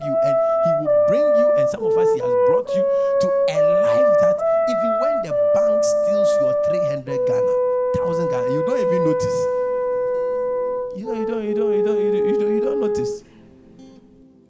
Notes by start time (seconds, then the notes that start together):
0.00 E5
0.85 D5
1.78 A4
2.19 B4
2.65 C#5
3.54 D5
4.38 E5
5.28 D5
7.06 B4
11.04 A4
11.43 G#4